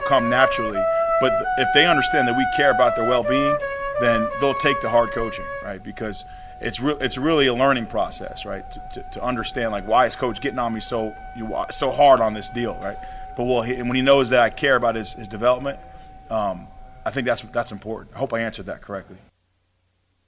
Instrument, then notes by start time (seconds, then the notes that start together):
flute
0.00 C#5
0.73 E5
1.42 F#5
2.83 E5
3.23 D5
3.59 C#5
3.94 D5
4.30 C#5
5.72 F#5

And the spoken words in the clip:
come naturally. But if they understand that we care about their well-being, then they'll take the hard coaching, right? Because it's re- it's really a learning process, right? To, to, to understand like why is coach getting on me so you so hard on this deal, right? But well, he, and when he knows that I care about his, his development, um, I think that's that's important. I hope I answered that correctly.